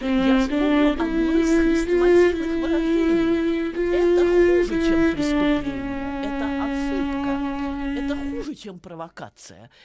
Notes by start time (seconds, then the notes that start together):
0.01 C4
0.49 D4
0.97 E4
1.86 F4
2.33 E4
3.74 F4
4.70 E4
5.16 D4
5.62 C#4